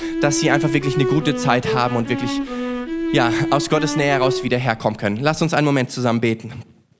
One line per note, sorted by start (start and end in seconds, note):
0.00 0.81 E4
0.81 1.19 F#4
1.19 1.60 B3
1.63 1.81 A3
1.81 2.02 B3
2.04 2.45 C#4
2.46 2.86 B3
2.86 3.68 E4
3.70 4.07 D4
4.07 4.48 F#4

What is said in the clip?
dass sie einfach wirklich eine gute Zeit haben und wirklich ja, aus Gottes Nähe heraus wieder herkommen können. Lass uns einen Moment zusammen beten.